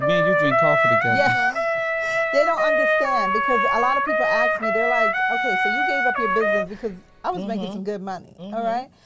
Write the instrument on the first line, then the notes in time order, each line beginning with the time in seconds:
trumpet
0.00 D5
0.51 E5
1.00 F#5
1.54 E5
2.56 D#5
3.04 C#5
4.06 D#5
4.62 E5
5.13 F#5
6.14 C#5
6.40 D#5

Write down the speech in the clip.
you, me and you drink coffee together. Yeah. they don't understand because a lot of people ask me, they're like, okay, so you gave up your business because I was making some good money, all right?